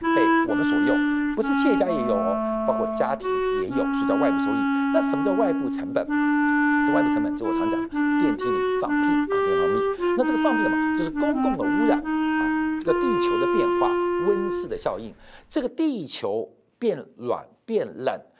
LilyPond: \new Staff \with { instrumentName = "clarinet" } { \time 4/4 \tempo 4 = 131 e'4 d'2 cis'4 | a2. fis'4 | cis'1~ | cis'4~ cis'16 d'2~ d'8.~ |
d'16 e'4 d'4 fis'4 d'8.~ | d'16 g'4. f'8 dis'4.~ dis'16~ | dis'16 d'8 c'8 d'4 dis'4.~ dis'16 | f'1 | }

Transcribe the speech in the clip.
被我们所用，不是企业家也有哦，包括家庭也有，所以叫外部收益。那什么叫外部成本？这外部成本就我常讲的，电梯里放屁啊，电梯放屁。那这个放屁什么？就是公共的污染，这个地球的变化、温室的效应，这个地球变暖变冷。